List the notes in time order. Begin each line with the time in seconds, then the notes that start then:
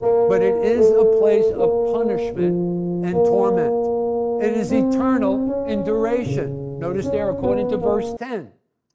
0.01 A#3
0.76 A3
1.57 A#3
2.36 F3
3.12 A#3
4.69 C4
5.47 C#4
6.25 C#3
7.03 C#4
7.42 B3
7.81 A#3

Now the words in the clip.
but it is a place of punishment and torment. It is eternal in duration. Notice there, according to verse 10.